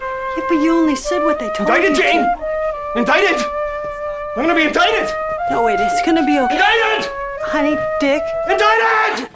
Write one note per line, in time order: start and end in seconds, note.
0.00 1.01 C5
1.04 1.34 D5
1.34 2.02 D#5
2.02 2.36 F5
2.38 2.72 D#5
2.72 4.74 D5
4.74 5.38 D#5
5.38 6.03 F5
6.03 6.71 F#5
6.75 7.37 C#5
7.37 8.05 D#5
8.11 8.75 E5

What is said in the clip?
Yeah, but you only said what they told Indicted, you. Indicted, Jane! Indicted! I'm gonna be indicted! To. No, wait, it's gonna be okay. Indicted! Honey, Dick, Indicted!